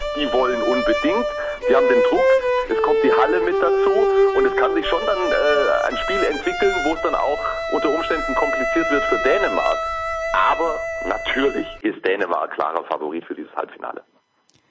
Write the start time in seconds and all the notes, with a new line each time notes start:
0.00 D5
1.61 B4
2.15 C5
2.39 B4
2.69 A4
3.49 G4
4.82 D5
5.90 E5
6.30 G5
6.42 F5
6.95 E5